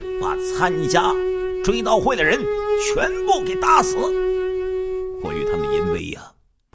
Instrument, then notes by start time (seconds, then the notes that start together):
viola
0.02 F#4
2.24 G#4
3.00 F#4
5.25 G#4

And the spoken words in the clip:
把参加。”追悼会的人全部给打死，迫于他们的淫威呀。